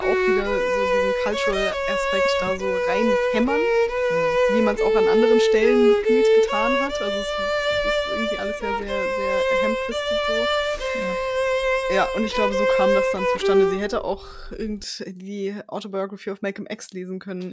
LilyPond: \new Staff \with { instrumentName = "violin" } { \time 4/4 \tempo 4 = 139 fis'4 b'2 cis''8 dis''8 | cis''2 b'2 | ais'4 b'2 a'4~ | a'4 gis'4 a'4 cis''4 |
d''1 | ais'8 c''2~ c''8 d''4~ | d''4 c''2.~ | c''8 b'8 c''4. b'8 g'4 | }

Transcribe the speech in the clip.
auch wieder so diesen Cultural Aspekt mhm. da so reinhämmern, mhm. wie man es auch an anderen Stellen gefühlt getan hat. Also es ist irgendwie alles ja sehr, sehr hemfistet so. Ja. Ja, und ich glaube, so kam das dann zustande. Sie hätte auch irgendwie Autobiography of Malcolm X lesen können.